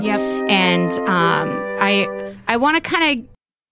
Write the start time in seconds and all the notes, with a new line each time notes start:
0.00 C4 D#4 G4 D#5
0.57 F4 A4
1.16 G3 G4 B4 D5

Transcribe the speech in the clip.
Yep. and um, i i want to kind of